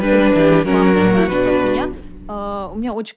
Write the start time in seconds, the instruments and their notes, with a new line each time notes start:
0.00 cello G3, viola D4, violin B4
0.34 cello E3, violin G4
0.64 cello F#3, viola C#4, violin F#4 A#4
0.94 viola D4
1.17 viola E4
1.27 cello B2, viola D4, violin B4